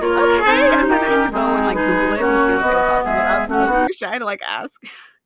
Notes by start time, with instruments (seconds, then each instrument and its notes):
0.00 bassoon A#3, clarinet F4, oboe A#4, flute C#5
0.42 bassoon C4, clarinet D#4, oboe G#4, flute C5
0.66 bassoon C#4
0.87 bassoon D#4, oboe G4, flute A#4
1.06 bassoon D#3, clarinet C#4
1.31 bassoon G#3, clarinet C4, oboe D#4, flute G#4
1.73 clarinet D#4, oboe G#4, flute B4
2.15 bassoon A#3, clarinet C#4, oboe F#4, flute C#5
2.60 bassoon B3, clarinet B3, flute D#5
3.04 bassoon G#3, oboe G#4, flute E5
3.48 bassoon A3, clarinet C#4, oboe F#4, flute F#5
3.66 bassoon B3, clarinet D#4